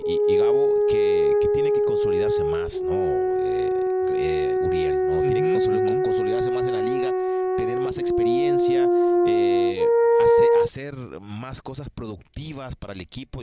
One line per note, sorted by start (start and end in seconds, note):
0.00 2.72 G#4
2.72 7.95 F#4
7.95 9.76 F4
9.76 10.67 A#4